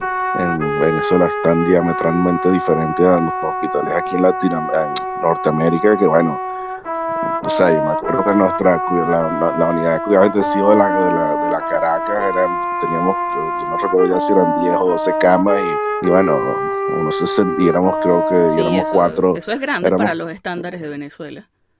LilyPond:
\new Staff \with { instrumentName = "trombone" } { \time 4/4 \tempo 4 = 101 fis'4 gis'2 fis'4~ | fis'1~ | fis'2.~ fis'8 e'8~ | e'8 dis'4 e'4 fis'4 e'8~ |
e'4. d'2 e'8~ | e'8 f'2. g'16 d'16~ | d'4 dis'4 gis'4 g'4~ | g'2 dis'2 | }